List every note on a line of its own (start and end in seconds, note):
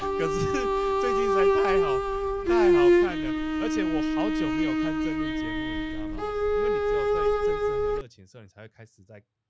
0.00 2.46 G4
2.46 3.08 F4
3.08 6.18 D#4
6.18 8.01 G#4